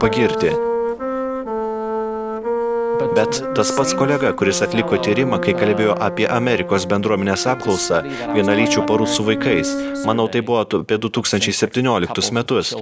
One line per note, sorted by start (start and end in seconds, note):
0.00 0.47 A3
0.47 0.95 A#3
0.98 1.44 C4
1.44 2.41 A3
2.42 3.39 A#3
3.40 4.36 C4
4.38 7.28 F3
7.28 8.24 F4
8.24 9.21 D4
9.21 10.17 C#4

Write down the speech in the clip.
pagirti. Bet tas pats kolega, kuris atliko tyrimą, kai kalbėjo apie Amerikos bendruomenės apklausą vienalyčių porų su vaikais, manau, tai buvo apie 2017 metus.